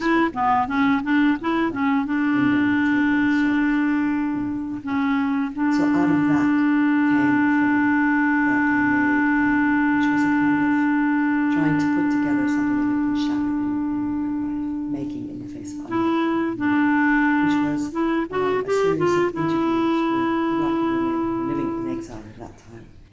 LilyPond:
\new Staff \with { instrumentName = "clarinet" } { \time 4/4 \tempo 4 = 87 e'8 b8 cis'8 d'8 e'8 cis'8 d'4~ | d'2. cis'4 | d'1~ | d'1~ |
d'1~ | d'2. e'4 | d'2 e'8 fis'8 g'8 f'8 | e'1 | }